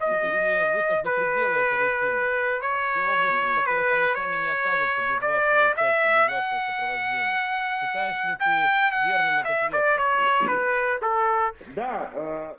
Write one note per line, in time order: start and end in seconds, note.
0.00 1.04 D#5
1.04 2.61 B4
2.61 3.66 C#5
3.66 4.14 B4
4.14 5.19 C#5
5.21 5.74 D5
5.76 6.28 E5
6.28 8.38 F#5
8.39 8.91 G5
8.91 9.44 F#5
9.44 9.70 E5
9.72 9.97 D5
9.97 10.47 C#5
10.47 11.00 B4
11.01 11.54 A4